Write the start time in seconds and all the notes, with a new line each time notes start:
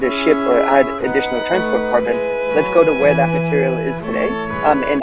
0.00 C#4 E4 G#4 E5
1.02 B3 D#4 B4 F#5
1.51 A3
2.01 G#3 E4 G#5
2.52 F#3
3.03 E3
4.01 A3 A4 C#5
4.49 G#3 B4